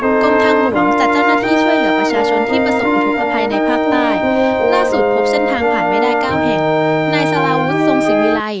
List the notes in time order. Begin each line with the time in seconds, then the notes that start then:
0.00 C4 D#4 A4 C5
0.71 D4 F4 A#4 F5
1.42 D#4 G5
2.09 A#3 D4 F5
2.47 C4 D#4
2.83 D4 F4
3.16 A#3 D4
3.50 D#4 G5
3.84 D4
4.21 C4 C5
4.59 A#3
4.90 G#3 F5
5.57 A#3 D4 A#4
6.29 D#3 D#4 G5
7.35 F4
7.68 D#4 G4 D#5
8.04 G#4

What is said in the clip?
กรมทางหลวงจัดเจ้าหน้าที่ช่วยเหลือประชาชนที่ประสบอุทกภัยในภาคใต้ ล่าสุดพบเส้นทางผ่านไม่ได้ 9 แห่ง นายสราวุธทรงศิวิไล